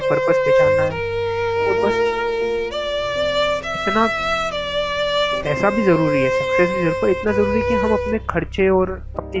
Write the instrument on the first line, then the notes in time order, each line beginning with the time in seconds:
violin
0.00 C5
0.90 A#4
2.71 D5
3.62 E5
4.51 D5
5.44 C5
7.26 B4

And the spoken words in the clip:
पर्पस पहचानना है, और बस इतना पैसा भी ज़रूरी है सक्सेस भी ज़रूरी पर इतना ज़रूरी कि हम अपने खर्चे और अपनी